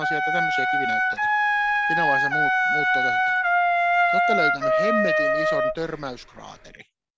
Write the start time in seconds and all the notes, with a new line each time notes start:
0.00 F#5
1.16 G#5
2.30 F#5
3.43 F5
4.60 D#5